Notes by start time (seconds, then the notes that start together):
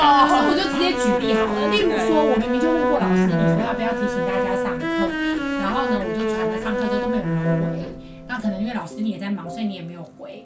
0.00 D4
0.62 C#4
0.91 B3
1.21 A3
1.48 G#3
1.82 A3
2.41 B3
2.99 F#3
3.28 E3
3.63 B3
4.80 E4
5.09 D#4
5.37 C#4
5.71 B3
6.02 A3
6.62 B3
7.22 E3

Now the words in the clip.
老师，我就直接举例好了。例如说，我明明就问过老师，你说要不要提醒大家上课，然后呢，我就传了上课之后都没有人回。那可能因为老师你也在忙，所以你也没有回。